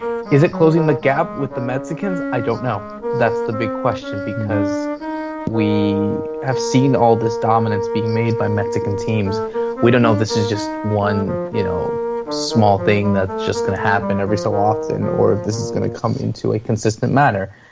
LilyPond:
\new Staff \with { instrumentName = "bassoon" } { \time 4/4 \tempo 4 = 120 ais8 gis8 fis8 dis8 gis4 cis4 | cis'4 gis4 ais4 c'4 | cis'4 d'4 dis'4 dis4~ | dis4 ais2.~ |
ais2~ ais8 a8 ais8 c'8 | d'8 ais8 dis'4 a8 f8 ais4~ | ais8 d8 dis8 f8 g8 a8 ais8 a8 | g8 f8 dis4 f4 ais,4 | }